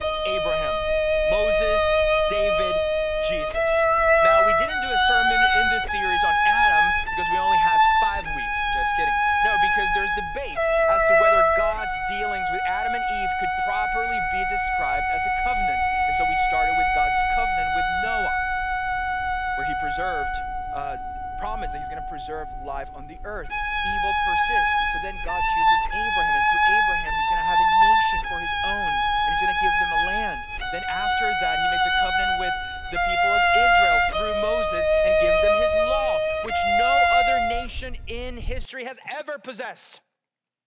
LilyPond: \new Staff \with { instrumentName = "violin" } { \time 4/4 \tempo 4 = 51 dis''2. e''4 | fis''4 gis''4 a''4 gis''4~ | gis''4 e''4 fis''2~ | fis''1~ |
fis''1 | gis''4. a''8 gis''4 a''4 | gis''2 fis''2 | f''4 dis''2 f''4 | }